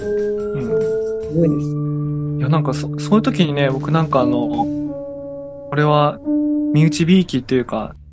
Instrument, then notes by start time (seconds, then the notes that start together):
tuba
0.00 G#3
0.67 A3
1.36 D3
4.18 D4
4.85 C#4
6.24 D4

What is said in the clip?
た。うん。すごいですいや、なんかそ、そういう時にね、僕なんかあの、これは、身内びいきっていうか、